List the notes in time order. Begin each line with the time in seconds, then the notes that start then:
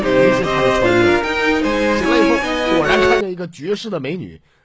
0.00 C3 D#4 G4 C5
0.43 C4 G4 C5 D#5
0.82 D4 F4 F5
1.04 A#4
1.22 D#4 G5
1.62 G#3 C5 G#5
2.00 C#4 E4 C#5
2.42 B3 D#4 D#5
2.65 E4
2.83 A3 F#4 C#5 F#5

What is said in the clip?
于是他就穿越了。醒来以后，果然看见一个绝世的美女